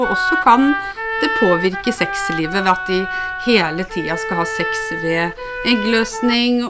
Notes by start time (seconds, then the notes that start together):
0.02 F#4
0.45 G4
0.96 A4
1.71 G4
1.83 F#4
1.97 G4
2.42 F#4
3.89 A4
5.37 B4
6.11 A4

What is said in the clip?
Og også kan det påvirke sexlivet ved at de hele tida skal ha sex ved eggløsning.